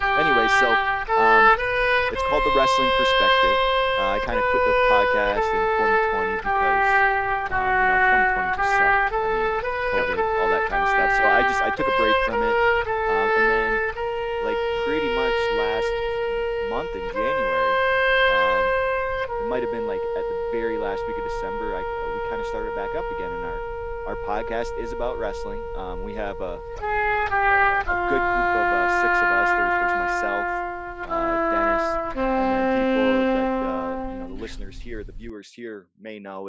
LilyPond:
\new Staff \with { instrumentName = "oboe" } { \time 4/4 \tempo 4 = 56 g'4 a'8 b'8 c''2 | b'4 a'4 g'4 fis'4 | g'8 a'8 b'8 a'8 g'4 c''8 ais'8 | a'4 ais'2. |
c''2 ais'2~ | ais'1~ | ais'4 gis'8 g'8 f'2~ | f'4 e'4 c'2 | }